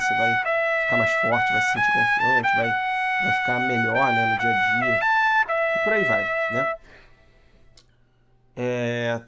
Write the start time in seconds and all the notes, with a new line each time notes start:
0.00 F#5
0.45 E5
1.31 F#5
1.75 G#5
2.19 A5
2.43 G5
2.63 F#5
3.94 G5
4.38 F#5
4.81 E5
5.01 A5
5.48 E5